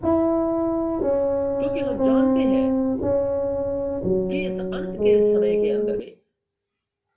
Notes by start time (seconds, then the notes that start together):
0.02 E4
1.01 C#4
1.97 C4
3.01 C#4
4.03 F#3
4.97 G#3